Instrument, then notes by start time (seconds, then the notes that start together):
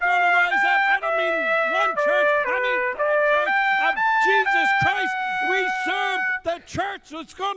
trumpet
0.00 F5
0.50 G5
1.01 E5
1.95 D5
2.44 B4
2.98 D5
3.45 G5
3.96 A5
4.45 G5
4.95 F#5